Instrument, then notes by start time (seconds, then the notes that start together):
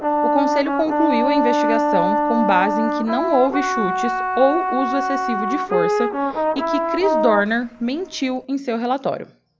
trombone
0.00 D4
0.64 C#4
0.88 D4
3.06 E4
3.53 F#4
5.69 G#4
6.12 C#4
6.34 D#4
6.57 E4
7.01 D#4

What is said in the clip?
o conselho concluiu a investigação com base em que não houve chutes ou uso excessivo de força e que Chris Dorner mentiu em seu relatório.